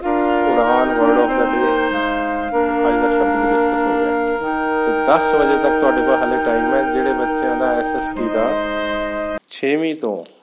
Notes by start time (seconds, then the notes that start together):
0.00 D4 F4 A#4 F5
0.64 D#4 G5
0.97 D4
1.26 C4 C5
1.60 A#3
1.90 G#3 F5
2.51 A#3 D4 A#4
4.39 D#3 D#4 G5
8.15 G#3 C5 D#5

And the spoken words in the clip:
ਉਡਾਨ ਵਰਡ ਆਫ ਦਾ ਡੇ ਤੇ ਅੱਜ ਦਾ ਸ਼ਬਦ ਵੀ ਡਿਸਕਸ ਹੋ ਗਿਆ। ਤੇ 10 ਵਜੇ ਤੱਕ ਤੁਹਾਡੇ ਕੋਲ ਹਾਲੇ ਟਾਈਮ ਹੈ, ਜਿਹੜੇ ਬੱਚਿਆਂ ਦਾ ਐਸਐਸਟੀ ਦਾ 6ਵੀਂ ਤੋਂ